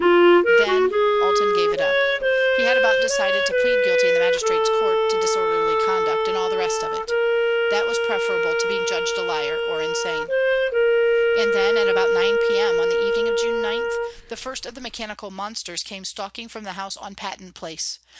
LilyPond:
\new Staff \with { instrumentName = "clarinet" } { \time 4/4 \tempo 4 = 136 f'4 ais'8 fis'8 gis'2 | cis''4 c''2 cis''4 | b'2 a'2~ | a'1 |
ais'1~ | ais'2.~ ais'16 c''8.~ | c''16 ais'2.~ ais'8.~ | ais'1 | }